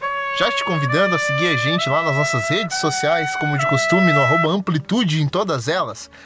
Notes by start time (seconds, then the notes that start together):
0.01 C#5
0.88 D5
1.77 E5
2.70 F#5
3.58 E5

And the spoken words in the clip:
Já te convidando a seguir a gente lá nas nossas redes sociais, como de costume, no Amplitude em todas elas: